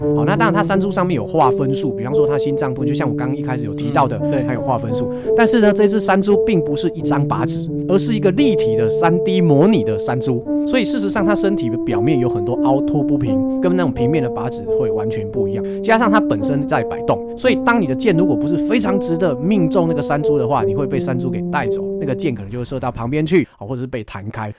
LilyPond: \new Staff \with { instrumentName = "tuba" } { \time 4/4 \tempo 4 = 86 d8 e8 fis4 g4 a4 | d2 d'8 cis'8 b8 a8 | g4 a4 d8 e8 d4 | a2. d'4 |
e'4 f'4 d'4 c'4 | ais4 a4 g4 d'8 c'8 | ais4 c'4 d'4 b4 | c'8 b8 a8 g8 f4 g4 | }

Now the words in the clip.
好，那当然它山猪上面有划分数，比方说它心脏部分，就像我刚刚一开始有提到的，对，它有划分数。但是呢，这只山猪并不是一张靶纸。而是一个立体的三 D 模拟的山猪，所以事实上它身体的表面有很多凹凸不平，跟那种平面的靶纸会完全不一样。加上它本身在摆动，所以当你的箭如果不是非常直的命中那个山猪的话，你会被山猪给带走，那个箭可能就会射到旁边去啊，或者是被弹开。